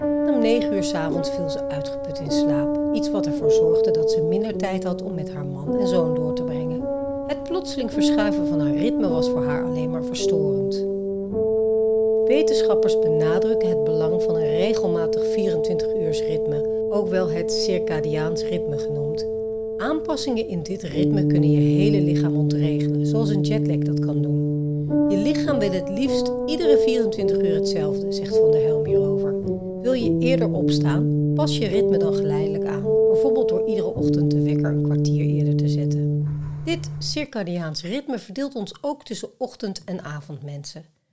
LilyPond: \new Staff \with { instrumentName = "tuba" } { \time 4/4 \tempo 4 = 53 d'4 cis'4 d'4 a4 | fis4 b4 cis'4 d'4 | b4 g4 a2~ | a1~ |
a2~ a8 d4.~ | d2 d'8 cis'8 b8 a8 | g4 a8 g8 fis8 e8 d4 | g4 a4 d2 | }